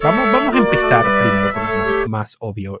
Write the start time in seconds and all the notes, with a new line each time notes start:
0.00 A3 A4 C#5 E5
0.51 A#3 F4 D5
0.66 F#4
0.81 A3
1.01 G3 B4 E5
1.53 A3 A4 C#5
1.84 G4